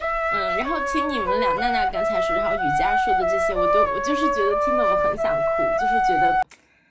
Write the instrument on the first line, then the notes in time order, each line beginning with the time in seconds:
flute
0.00 E5
0.64 C#5
1.26 B4
1.57 F#5
1.93 E5
2.57 F#5
3.21 E5
3.54 D5
3.86 C#5
4.49 D5
5.17 E5
5.78 F#5